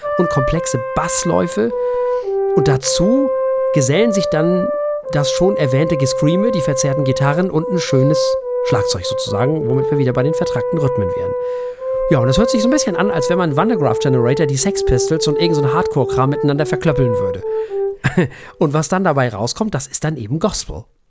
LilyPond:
\new Staff \with { instrumentName = "horn" } { \time 4/4 \tempo 4 = 107 d''4 c''2 b'4 | g'4 c''2 d''4~ | d''4 c''2.~ | c''4. b'8 c''4 b'4 |
c''8 b'8 a'4 b'2~ | b'4 c''2 b'4 | a'2 g'4 a'4~ | a'8 g'8 a'8 fis'8 b'4 a'8 g'8 | }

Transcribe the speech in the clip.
und komplexe Bassläufe. Und dazu gesellen sich dann das schon erwähnte Gescreame, die verzerrten Gitarren und ein schönes Schlagzeug sozusagen, womit wir wieder bei den vertrackten Rhythmen wären. Ja, und das hört sich so ein bisschen an, als wenn man Wandergraph Generator, die Sex Pistols und irgendein so Hardcore-Kram miteinander verklöppeln würde. und was dann dabei rauskommt, das ist dann eben Gospel.